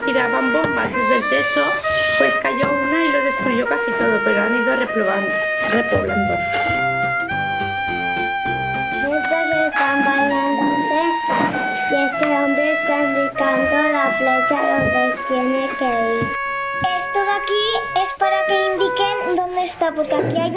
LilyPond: \new Staff \with { instrumentName = "trumpet" } { \time 4/4 \tempo 4 = 99 ais'4. c''8 d''4 dis''4 | c''2 ais'2 | dis''2 f''2 | g''2. fis''4 |
gis''4 ais''2 fis''4 | e''2 dis''4 e''4 | dis''4 cis''2.~ | cis''2 dis''4 b'4 | }